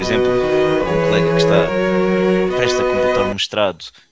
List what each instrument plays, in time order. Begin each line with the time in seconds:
0.00 cello B2, viola F#4, violin B4 D#5
0.41 cello D#3
0.84 cello E3, viola G#4, violin C#5
1.65 cello F#3, viola F#4, violin A#4
2.48 cello B3, violin B4 D#5